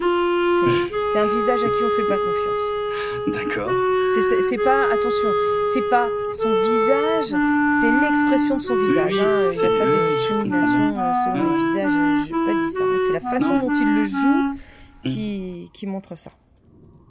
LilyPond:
\new Staff \with { instrumentName = "clarinet" } { \time 4/4 \tempo 4 = 132 f'2 gis'2~ | gis'1 | fis'2 gis'2~ | gis'2 a'2 |
d'2. fis'4 | g'4 a'2 d'4 | b4 e'4 d'4 e'4 | fis'4 b8 cis'8 d'4 cis'4 | }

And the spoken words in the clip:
C'est, un visage à qui on fait pas confiance. D'accord. C'est, pas, attention, c'est pas son visage, c'est l'expression de son visage. oui, hein. Il n'y a pas de discrimination euh, selon Ah les ouais. visages. euh, J'ai pas dit ça. hein. C'est la façon Non. dont il le joue Mm. qui, qui montre ça.